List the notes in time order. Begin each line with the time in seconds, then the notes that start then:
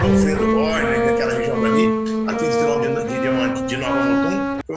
0.00 G3
0.37 A3
0.77 A#3
1.54 A3
2.32 A#3
3.07 C4
3.83 C#4